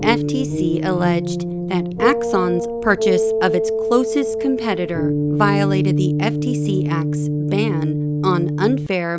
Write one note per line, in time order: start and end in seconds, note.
0.00 0.49 D3
0.49 0.98 D#3
0.98 1.97 F3
1.98 2.96 A#3
2.96 4.93 A3
4.95 8.87 D3